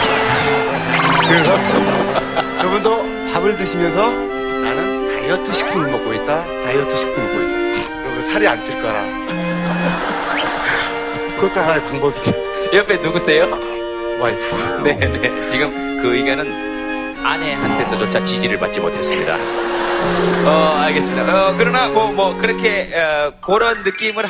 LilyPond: <<
  \new Staff \with { instrumentName = "violin" } { \time 4/4 \tempo 4 = 84 e''8 f''8 g''4 d''4 e''4 | f''2 e''4 d''4~ | d''4 dis''4 f''4 g''4~ | g''4 gis''4 f''2~ |
f''4 d''4 dis''4 d''4~ | d''4 dis''4 f''4 gis''4 | fis''8 f''8 dis''2 cis''4~ | cis''8 c''8 ais'8 c''8 cis''4 ais'4 | }
  \new Staff \with { instrumentName = "violin" } { \time 4/4 a'4 g'2. | a'4 g'2.~ | g'4 c''4. ais'4. | c''2 ais'2~ |
ais'2 c''4 ais'4~ | ais'4 gis'2. | cis''2 c''4 ais'4 | gis'4 fis'4 gis'4. fis'8 | }
  \new Staff \with { instrumentName = "viola" } { \time 4/4 c'2 b4 c'4~ | c'4 d'4 c'4 d'4~ | d'4 g'4 f'4 dis'4~ | dis'2 d'2~ |
d'4 g'4 f'2~ | f'4 dis'4 cis'4 dis'4 | cis'4 ais'4 gis'8 fis'8 f'4~ | f'8 dis'8 cis'8 dis'8 cis'2 | }
  \new Staff \with { instrumentName = "cello" } { \time 4/4 a4 e4 g4 ais4 | a4 b4 c'2 | b4 c'4 d'4 dis'4 | c'4 f4 ais2~ |
ais2 a4 ais4~ | ais4 c'4 cis'4 c'4 | ais8 gis8 fis4 gis4 ais4 | f4 fis4 f8 cis8 fis4 | }
>>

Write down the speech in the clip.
그래서 저분도 밥을 드시면서 나는 다이어트 식품을 먹고 있다. 다이어트 식품을 먹고 있다. 그러면 살이 안찔 거라. 그것도 하나의 방법이죠. 옆에 누구세요? 와이프. 네네. 지금 그 의견은 아내한테서조차 지지를 받지 못했습니다. 어, 알겠습니다. 어, 그러나 뭐, 뭐, 그렇게, 어, 그런 느낌을